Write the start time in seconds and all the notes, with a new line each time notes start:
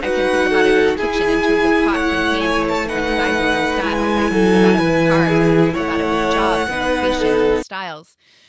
0.00 D#4 F#4 B4 F#5
0.49 A4
0.97 E4 G#4 G#5
1.91 A3 C#5 F#5
2.40 G#5
2.68 A5
2.87 D#4 B4 F#5
3.81 G#3 E4 G#5
4.31 F#3 A4
4.78 E3 B4
5.27 G#4
5.73 A3 C#5 F#5
6.67 B3 D#4 B4
7.19 A4